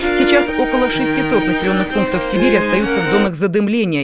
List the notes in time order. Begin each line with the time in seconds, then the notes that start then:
0.00 D4 F4 A#4 F5
0.46 D#4 G5
0.94 D#3
1.40 D#4
1.66 D4
1.90 C4 C5
2.10 A#3
2.34 G#3 F4 G#5
2.60 D#4
2.78 A#3 C#4 F#5
2.85 A#4
3.03 C4 D#4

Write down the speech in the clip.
Сейчас около 600 населенных пунктов Сибири остаются в зонах задымления.